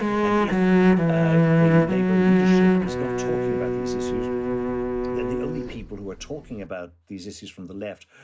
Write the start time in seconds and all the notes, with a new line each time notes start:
0.00 G#3
0.51 F#3
0.97 E3
1.88 F#3
2.85 B2